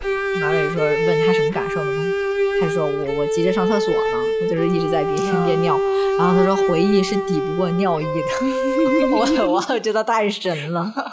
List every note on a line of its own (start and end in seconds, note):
0.02 0.76 G4
0.76 1.52 A4
1.53 3.05 G4
3.06 4.56 A4
4.56 7.97 G4
8.00 9.47 C5